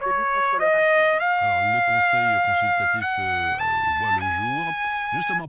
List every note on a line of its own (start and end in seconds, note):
0.00 0.59 C#5
0.59 1.19 D#5
1.19 3.00 F5
3.00 3.59 F#5
3.59 4.20 A5
4.20 5.41 G#5